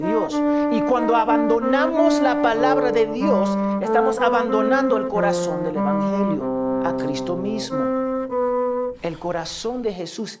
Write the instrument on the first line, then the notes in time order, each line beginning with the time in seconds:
bassoon
0.00 D#4
0.30 D4
0.94 D#4
1.25 D4
1.60 C4
1.94 D4
2.53 D3
3.19 G3
3.82 A3
4.16 B3
4.47 C4
5.14 F3
5.74 G3
6.38 C3
7.68 C4
8.28 B3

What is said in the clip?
Dios. Y cuando abandonamos la palabra de Dios, estamos abandonando el corazón del Evangelio, a Cristo mismo. El corazón de Jesús